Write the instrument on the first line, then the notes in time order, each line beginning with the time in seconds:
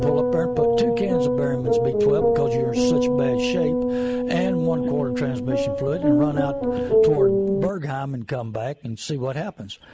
tuba
0.00 B3
0.55 A#3
1.08 B3
1.66 A#3
1.92 G#3
2.20 A#3
2.74 B3
5.49 C#4
6.02 D4
6.35 C#4
6.61 B3
6.89 A3
7.16 G3